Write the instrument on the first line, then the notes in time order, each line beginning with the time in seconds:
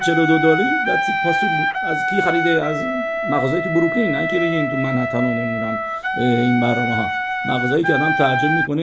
trumpet
0.00 F#5
0.85 G5
1.74 F#5
2.61 E5
6.02 F#5
7.83 G5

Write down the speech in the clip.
42 دلار دست پاسور بود. از کی خریده؟ از مغازه تو بروکلین. نه که بگین تو منهتن و نمی‌دونم این برنامه ها مغازه‌ای که آدم تعجب می‌کنه